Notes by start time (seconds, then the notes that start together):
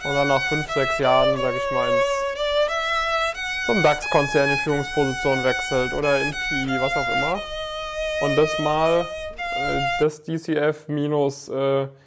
0.00 F#5
0.67 E5
1.03 D5
1.36 C#5
2.35 D5
2.68 E5
3.34 F#5
4.01 G#5
4.68 F#5
6.03 G#5
6.32 F#5
6.68 F5
7.34 D#5
9.37 F5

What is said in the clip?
und dann nach fünf, sechs Jahren, sage ich mal, ins zum DAX-Konzern in Führungsposition wechselt oder in PI, was auch immer. Und das mal äh, das DCF minus äh,